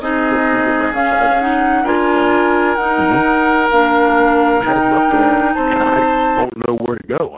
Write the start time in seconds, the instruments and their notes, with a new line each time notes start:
0.00 bassoon C4, clarinet D#4, oboe G#4, flute D#5
0.92 bassoon C#4, clarinet C#4, flute F5
1.40 clarinet D#4, flute F#5
1.84 bassoon D4, clarinet F4, oboe A#4, flute G#5
2.75 bassoon D#4, clarinet D#4, flute F#5
3.70 bassoon A#3, clarinet D4, flute F5
4.62 clarinet D#4, bassoon D#4, flute G5
5.08 bassoon D4
5.54 bassoon C4, oboe C5, flute A5